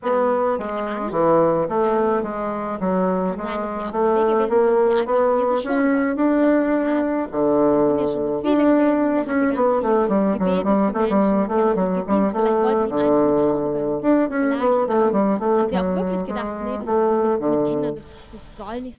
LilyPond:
\new Staff \with { instrumentName = "bassoon" } { \time 4/4 \tempo 4 = 107 b4 gis4 e4 a4 | gis4 fis4 gis4 a4 | ais4 b4 cis'4 d'4~ | d'4 d2 d'4~ |
d'8 cis'8 b8 a8 g8 fis8 g8 a16 g16~ | g8 a8 fis8 g8 a4 d4~ | d4 d'8 cis'8 b8 a8 g8 a8 | fis4 gis4 a4 d4 | }